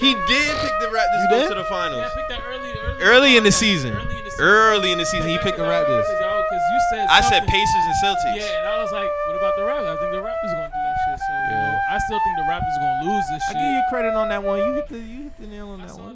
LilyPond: \new Staff \with { instrumentName = "flute" } { \time 4/4 \tempo 4 = 129 cis''4 dis''4 f''4 dis''4~ | dis''4 cis''2.~ | cis''2 dis''2 | d''4 dis''4 f''4 g''4 |
a''4 g''8 f''8 dis''4 d''4~ | d''2 e''4 fis''4 | g''2 a''8 g''8 fis''4 | g''8 fis''16 g''16 fis''4 e''4 d''4 | }